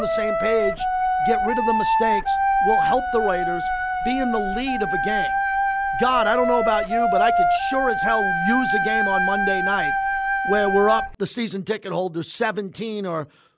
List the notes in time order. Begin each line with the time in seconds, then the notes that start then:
0.00 E5
0.77 F#5
1.47 A5
2.24 G5
2.95 F#5
4.65 G5
6.11 E5
6.88 F5
7.57 G5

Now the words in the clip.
the same page, get rid of the mistakes, will help the Raiders be in the lead of a game. God, I don't know about you, but I could sure as hell use a game on Monday night where we're up the season ticket holders 17 or